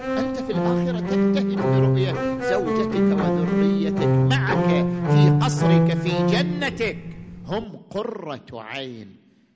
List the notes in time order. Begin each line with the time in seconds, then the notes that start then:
0.00 C4
0.53 F3
1.05 G3
1.60 C3
2.15 C4
2.39 B3
2.65 A3
2.93 G3
3.21 F3
3.46 G3
3.97 C3
4.53 F3
5.06 D3
5.59 E3
6.09 F3